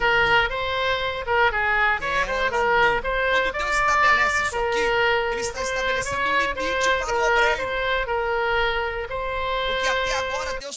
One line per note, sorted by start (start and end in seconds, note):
0.00 0.49 A#4
0.49 1.25 C5
1.26 1.51 A#4
1.51 2.01 G#4
2.01 2.26 C#5
2.27 2.51 C5
2.51 3.01 A#4
3.03 3.53 C5
3.53 4.51 D5
4.51 5.52 A#4
5.56 6.04 C5
6.04 6.55 C#5
6.55 7.06 C5
7.07 7.57 A#4
7.57 8.06 C5
8.06 9.07 A#4
9.09 10.60 C5